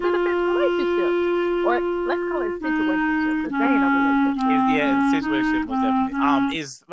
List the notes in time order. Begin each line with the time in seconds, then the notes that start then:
0.00 F4
2.60 D#4
3.49 C#4
4.35 C4
4.78 C#4
5.21 D#4
5.68 C4
6.09 C#4